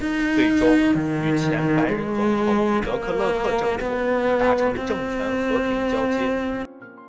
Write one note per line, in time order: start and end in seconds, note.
0.00 0.94 D#4
0.94 1.87 D#3
1.87 2.83 G#3
2.84 3.79 A#3
3.80 4.75 B3
4.76 6.65 C4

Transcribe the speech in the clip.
最终。与前白人总统德克勒克政府达成政权和平交接，